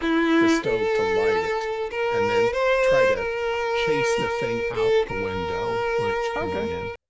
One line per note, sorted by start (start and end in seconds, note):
0.01 0.63 E4
0.63 1.89 A4
1.90 2.53 A#4
2.53 3.16 C5
3.16 4.73 A#4
4.74 5.06 A4
5.08 6.96 A#4